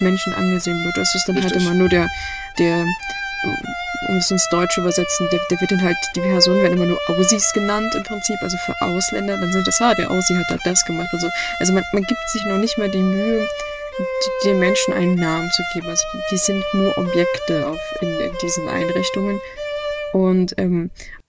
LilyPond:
\new Staff \with { instrumentName = "violin" } { \time 4/4 \tempo 4 = 95 e''4 f''4 g''2 | a''8. g''4 f''4 e''4 d''16~ | d''8. g''4 c''4 d''4 e''16~ | e''8. f''2 e''4~ e''16 |
f''8. g''16 f''2 e''4 | d''2 c''2 | f''4 dis''4 d''4 c''8 d''8 | dis''8 d''8 c''2 d''4 | }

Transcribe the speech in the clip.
Menschen angesehen wird. Das ist dann halt Richtig. halt immer nur der, der, um es ins Deutsche übersetzen, der, der wird dann halt, die Personen werden immer nur Aussies genannt im Prinzip, also für Ausländer, dann sind das, ah, der Aussie hat da das gemacht und so. Also man, man gibt sich noch nicht mal die Mühe, den Menschen einen Namen zu geben. Also die sind nur Objekte auf, in, in diesen Einrichtungen. Und ähm,